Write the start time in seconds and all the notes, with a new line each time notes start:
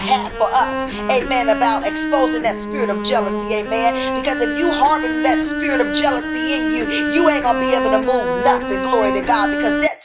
0.00 G#3
0.29 A#3
0.59 C4
0.90 G#3
1.23 C#4
1.81 D#4
2.45 G#3
3.65 C4
4.24 D4
4.87 D#4
5.45 D4
6.20 D#4
6.83 D4
7.44 C4
8.03 B3
8.61 C4
9.26 D4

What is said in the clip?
had for us, amen, about exposing that spirit of jealousy, amen. Because if you harboring that spirit of jealousy in you, you ain't gonna be able to move nothing, glory to God, because that